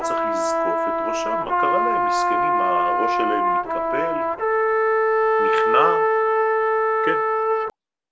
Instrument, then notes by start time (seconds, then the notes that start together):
trombone
0.00 E4
1.48 F4
3.65 E4
4.39 A4